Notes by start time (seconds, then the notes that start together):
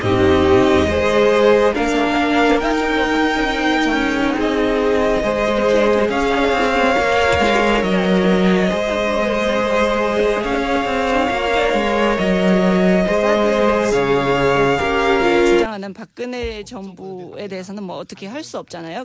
0.00 C4 D#4 G4 D#5
0.85 G#3 G#4 C5
1.73 A#3 D4 A#4 F5
2.59 D#4 G5
3.91 C#4
4.36 C4 G#4 D#5
5.22 G#3 G#4 C5
6.09 C#4 C#5 F5
6.51 C4
6.95 A#3 A#4
7.39 G#3
7.82 F#3 D#5
8.69 G#3 G#4 C5
10.42 C#4 C#5 F5
10.85 C4
11.30 A#3 A#4
11.73 G#3
12.17 F#3 D#5
13.05 G#3 G#4 C5
13.91 C#3 C#5 F5
14.78 C#4 G4 A#4
15.21 F4